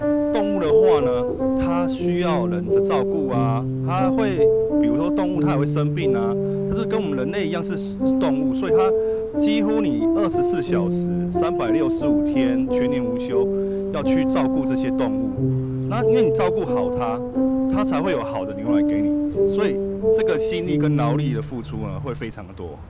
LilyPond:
\new Staff \with { instrumentName = "tuba" } { \time 4/4 \tempo 4 = 90 d'4 a8 b8 c'4 f4 | g4 c4 c'8 a8 d'4 | d4 g2. | c'4 a4 d'4 e'8 f'8 |
f4 f'8 e'8 d'8 c'8 b4 | g4 c'2 c4 | a4 b4 c'4 cis'4 | d'4 g4 a4 d4 | }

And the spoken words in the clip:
动物的话呢，它需要人的照顾啊，它会，比如说动物它也会生病啊，它是跟我们人类一样是动物，所以它几乎你二十四小时、三百六十五天全年无休要去照顾这些动物。那因为你照顾好它，它才会有好的牛奶给你，所以。这个心力跟劳力的付出呢，会非常的多。